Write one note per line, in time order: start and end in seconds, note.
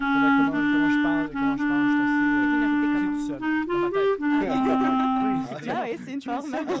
0.00 0.51 C#4
0.51 1.29 D4
1.31 1.56 C#4
1.56 3.39 D4
3.39 3.65 D#4
3.66 3.91 F4
3.91 4.17 G4
4.18 4.44 D4
4.45 5.46 C4